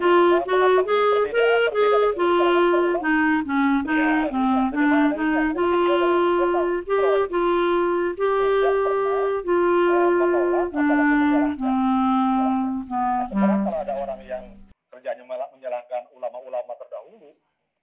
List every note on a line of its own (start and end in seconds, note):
0.00 0.41 F4
0.45 0.84 F#4
0.84 1.27 G#4
1.31 1.71 A#4
1.71 2.14 G#4
2.15 3.00 F4
3.00 3.42 D#4
3.45 3.84 C#4
3.84 4.26 D#4
4.29 4.72 C4
4.72 5.14 D4
5.14 5.54 D#4
5.54 6.83 F4
6.86 7.29 G4
7.29 8.15 F4
8.17 9.44 G4
9.44 10.71 F4
10.71 11.56 D4
11.56 12.85 C4
12.87 13.29 B3
13.29 13.71 G3